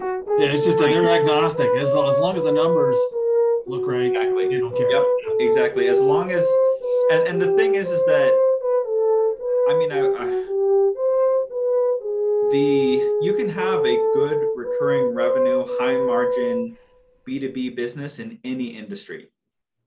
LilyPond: \new Staff \with { instrumentName = "horn" } { \time 4/4 \tempo 4 = 115 fis'8 gis'8 a'2 b'8 cis''8~ | cis''8 b'4. ais'4 fis'4~ | fis'4 b'4 a'4 g'4 | c''4 b'4 g'4 c''4~ |
c''8 b'8 a'4 b'4 g'8 fis'8 | g'4 c''4 b'4 gis'4~ | gis'2 a'2 | b'4 c''4 b'2 | }